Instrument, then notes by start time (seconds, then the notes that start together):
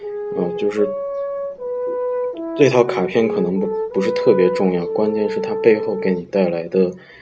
horn
0.00 G#4
0.75 C#5
1.58 B4
2.33 E4
2.72 F#4
3.12 G#4
3.54 A4
3.90 B4
4.70 A4